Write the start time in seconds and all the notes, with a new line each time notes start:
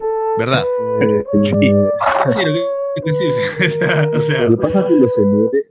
0.00 A4
0.51 B4
1.25 C#5
1.51 D5
2.01 C#5
3.02 B4
3.53 A#4
4.55 B4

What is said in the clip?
¿Verdad? Eh, Sí, lo que que decís. o sea, o sea, Lo que pasa es que lo celebré.